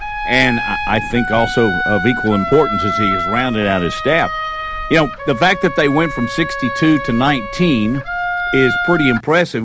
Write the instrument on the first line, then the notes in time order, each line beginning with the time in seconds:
oboe
0.00 G#5
1.14 F#5
2.30 E5
3.43 D#5
5.18 C#5
8.04 F5